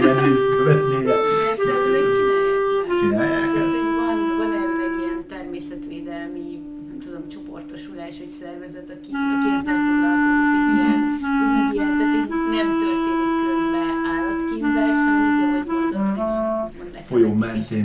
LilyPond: \new Staff \with { instrumentName = "clarinet" } { \time 4/4 \tempo 4 = 115 g'2 a'4 g'4~ | g'4. f'8 e'2~ | e'2 d'2~ | d'1~ |
d'4. cis'4 d'4.~ | d'4. cis'4 d'4 e'8~ | e'1 | d'2 e'8 g8 a4 | }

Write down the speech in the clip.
menni, követnie. De ezt elvileg csinálják. Csinálják Tehát, ezt? hogy van, van elvileg ilyen természetvédelmi, nem tudom, csoportosulás vagy szervezet, aki, aki ezzel foglalkozik, hogy Mhm. ilyen, úgymond ilyen, tehát hogy nem történik közben állatkínzás, hanem így, ahogy mondod, hogy így úgymond lekövetik, Folyó mentén